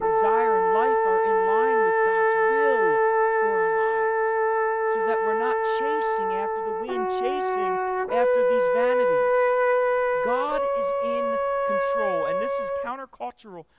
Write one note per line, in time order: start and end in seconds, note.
0.01 6.87 A4
6.87 8.07 F#4
8.08 10.48 B4
10.48 12.88 C#5